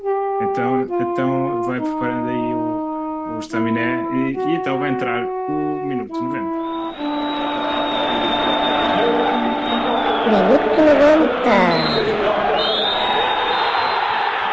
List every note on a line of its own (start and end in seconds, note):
0.00 0.85 G4
0.85 1.72 F4
1.74 3.47 D#4
3.47 4.30 E4
4.30 6.04 F#4
6.05 6.92 E4
6.93 11.28 D4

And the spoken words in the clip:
Então, então vai preparando aí o, o estaminé e, e então vai entrar o minuto 90. Minuto 90.